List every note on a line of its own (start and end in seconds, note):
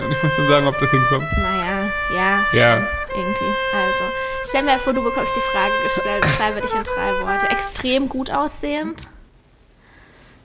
0.00 0.70 C5
0.71 1.18 D5
1.18 1.65 E5
1.66 3.06 D5
3.09 4.47 C5
4.47 4.93 B4
4.93 6.57 C5
6.59 6.69 B4
6.69 6.81 A4
6.86 7.25 B4
7.25 7.72 G4